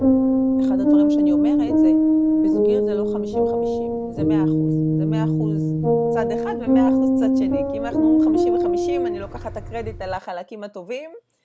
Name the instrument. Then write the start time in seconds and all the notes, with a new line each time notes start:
tuba
0.00 C4
0.83 D4
1.69 D#4
2.52 G#3
3.33 A#3
4.17 D#3
5.83 A#3
6.66 C4
7.50 C#4
7.94 D#4
8.33 F4